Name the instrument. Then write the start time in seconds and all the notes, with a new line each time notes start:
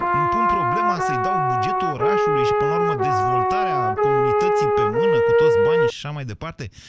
trombone
0.00 F4
0.97 F#4
1.99 G#4
2.98 F#4
3.97 G#4
4.93 A#4